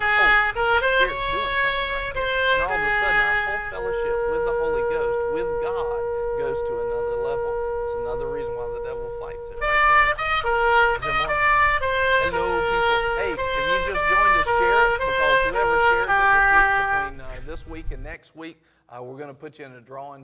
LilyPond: \new Staff \with { instrumentName = "oboe" } { \time 4/4 \tempo 4 = 112 gis'4 ais'8 c''8 cis''2 | c''4 gis'2 ais'4~ | ais'1~ | ais'1~ |
ais'2 d''4 dis''8 ais'8~ | ais'8 dis''8 d''4 c''4 ais'4~ | ais'4 c''4 d''4 ais'4 | c''4 ais'4 g'2 | }